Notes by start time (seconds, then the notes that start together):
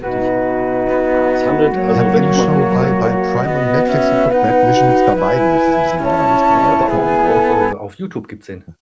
0.00 B2 D#4 F#4 B4
0.89 B3
1.72 F#3 A#3 C#5
3.42 B3 D#5
3.87 C#4 E5
4.29 D#4 B4 F#5
4.72 F#4
5.17 E4 G#5
5.98 C#4 C#5 A5
6.87 B3 G#4 G#5
7.27 A4